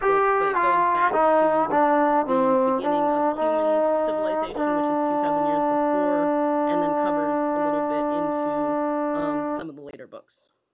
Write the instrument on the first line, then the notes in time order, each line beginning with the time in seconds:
trombone
0.01 G4
0.55 F4
1.13 D#4
1.70 D4
2.25 C4
2.81 D4
3.36 D#4
4.55 D4